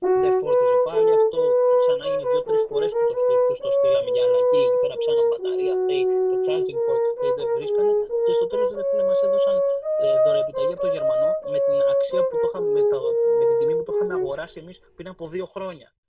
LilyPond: \new Staff \with { instrumentName = "horn" } { \time 4/4 \tempo 4 = 134 fis'4 b'4 a'4 b'4~ | b'8 cis''8 b'8 a'8 gis'8 ais'8 b'4 | cis''4 b'2 ais'4 | fis'2. ais'4 |
b'8 ais'8 gis'4 ais'4 b'8 cis''8~ | cis''2 dis''4. c''8 | cis''8 dis''4 cis''4. c''8 ais'8 | gis'4 ais'2 gis'8 fis'8 | }